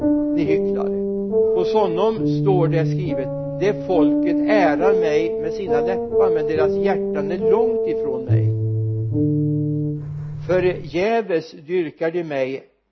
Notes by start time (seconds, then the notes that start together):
0.00 D4
0.44 G3
1.30 A3
2.16 D3
3.08 C#4
3.92 D4
4.79 A3
5.66 A#3
6.11 A3
6.55 G3
7.39 A3
8.27 A2
9.11 D3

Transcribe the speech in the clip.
Ni hycklare. Hos honom står det skrivet det folket ärar mig med sina läppar men deras hjärtan är långt ifrån mig. Förgäves dyrkar de mig